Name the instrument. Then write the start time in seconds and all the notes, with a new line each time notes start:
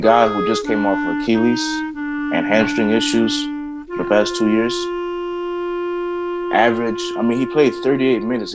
clarinet
0.02 G#4
0.63 D4
1.31 D#4
1.92 D4
3.87 F4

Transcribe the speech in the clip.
guy who just came off Achilles and hamstring issues for the past two years. Average. I mean, he played 38 minutes